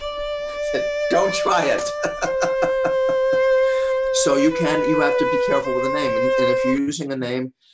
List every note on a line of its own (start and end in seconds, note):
0.00 2.24 D5
2.24 4.50 C5
4.50 5.62 B4
5.62 6.76 C5